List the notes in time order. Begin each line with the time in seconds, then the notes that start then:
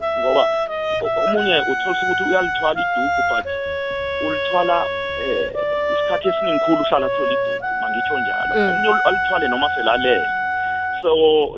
0.00 E5
0.67 D#5
1.03 E5
1.35 F#5
2.74 F5
3.44 C#5
5.53 D5
6.22 E5
6.92 C#5
7.60 F#5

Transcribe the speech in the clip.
ngoba omunye utholisa ukuthi uyalithwala idugu but ulithwala eh isikhathi esiningikhulu uhlala athola idugu mangitsho njalo. Mm. omunye alithwale noma selalele. So